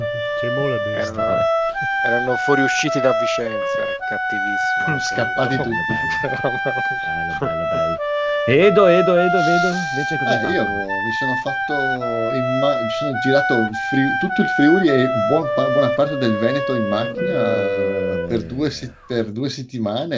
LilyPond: \new Staff \with { instrumentName = "clarinet" } { \time 4/4 \tempo 4 = 105 d''2 e''4 g''4 | fis''4 e''4 cis''4 fis''4~ | fis''2 a''4 g''4~ | g''4 e''4 d''4 e''4 |
f''4 g''2 a''4 | g''8 fis''8 e''2 fis''4 | g''4 fis''4 e''4 d''4 | cis''2 b'2 | }